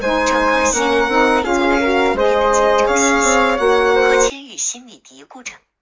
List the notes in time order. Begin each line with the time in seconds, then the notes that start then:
0.00 G#3 D#4 C5 G#5
0.72 A#3 C#4 A#4 F#5
1.08 C4 D#4
1.42 C#4 F4 G#4 F5
1.79 F#4 A#4
2.14 G#3 G#4 C5 D#5
2.86 C#4 C#5 F5
3.22 C4
3.56 A#3 F#4 F#5
3.94 C5